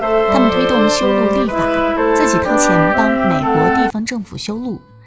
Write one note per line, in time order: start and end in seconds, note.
0.00 0.24 A3
0.00 0.99 A4
0.00 1.46 C5
0.00 0.48 E5
0.27 0.50 G3
0.48 0.72 F3
0.48 1.46 D5
0.72 0.97 D3
1.00 1.45 G3
1.00 1.50 G4
1.45 1.94 G#3
1.45 2.44 E4
1.45 1.95 B4
1.45 1.97 E5
1.96 2.45 A3
1.96 2.43 A4
1.96 2.45 C5
2.43 2.92 B3
2.43 2.93 D4
2.43 3.41 G4
2.43 2.93 D5
2.92 3.41 C4
2.92 3.90 C4
2.92 3.42 E5
3.41 3.90 A3
3.41 3.90 A4
3.41 3.90 F#5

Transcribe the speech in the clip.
他们推动修路立法，自己掏钱帮美国地方政府修路。